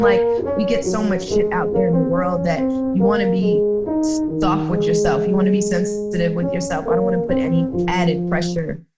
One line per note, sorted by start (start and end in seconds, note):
0.00 0.42 A#3
0.44 0.84 C#4
0.84 1.27 F#3
1.30 1.72 G#3
1.74 1.92 A#3
1.92 2.14 C4
2.14 2.56 C#4
2.56 2.99 C4
3.00 3.41 A#3
3.41 3.84 G#3
3.86 4.28 D#4
4.28 4.70 D#3
4.70 6.41 G#3
6.41 6.84 C#4
6.85 7.28 A#3
7.28 7.71 C4
7.73 8.59 F3